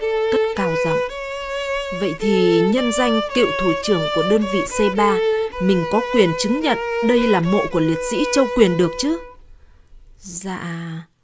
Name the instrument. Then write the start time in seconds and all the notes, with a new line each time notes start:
violin
0.00 A4
0.55 B4
1.09 C#5
2.20 A4
2.75 D5
3.29 C#5
3.83 D5
4.41 C#5
4.70 B4
4.95 A4
5.51 B4
6.60 A#4
7.15 B4
7.43 C#5
7.70 B4